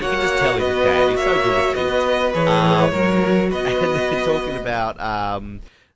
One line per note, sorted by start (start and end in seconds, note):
0.00 0.58 A#3
0.00 2.33 F#4
0.00 0.58 C#5
0.00 0.59 F#5
0.58 1.15 B3
0.58 1.16 B4
0.58 1.16 D#5
1.15 1.73 A#3
1.15 1.75 C#5
1.15 1.74 E5
1.74 2.33 B3
1.74 2.91 B4
1.74 2.32 D#5
2.33 2.93 E3
2.33 2.91 G#4
2.33 3.50 C#5
2.91 3.51 F#3
2.91 4.67 F#4
2.91 3.49 A#4
3.50 4.68 B3
3.50 4.66 B4
3.50 4.68 D#5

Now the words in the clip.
You can just tell he's a dad. He's so good with kids. Um, and they're talking about, um,